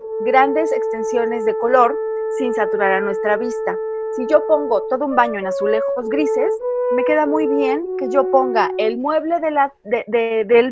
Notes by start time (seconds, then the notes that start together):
0.00 A4
5.09 D5
5.39 C#5
6.00 A4
6.60 B4
7.22 A4
7.81 F#4